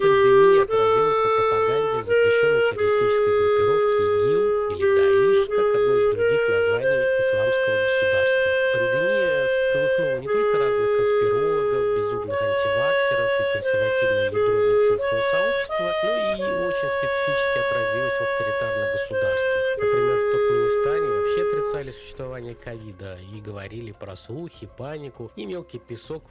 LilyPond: \new Staff \with { instrumentName = "clarinet" } { \time 4/4 \tempo 4 = 88 g'4 a'2 ais'4 | gis'2. g'4 | gis'4 ais'4 c''2~ | c''2. gis'4~ |
gis'2 cis''2 | c''4 gis'4 cis''4 dis''4 | cis''1 | c''4 gis'2. | }